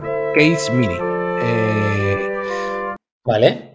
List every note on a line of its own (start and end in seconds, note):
0.00 0.97 A3
0.00 0.98 E4
0.00 1.99 C5
0.00 1.00 E5
0.97 1.95 F3
0.97 1.97 A4
0.97 2.96 D5
1.97 2.95 G3
1.97 2.47 G4
1.97 2.97 B4
2.48 2.97 F4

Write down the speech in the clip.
Case Mini. Eh, vale